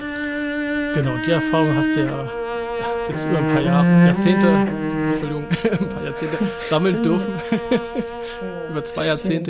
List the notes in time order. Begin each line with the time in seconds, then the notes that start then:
0.00 D4
1.04 D#4
2.08 A#3
3.14 D#3
3.63 F3
4.14 G3
4.69 D#3
5.22 A#3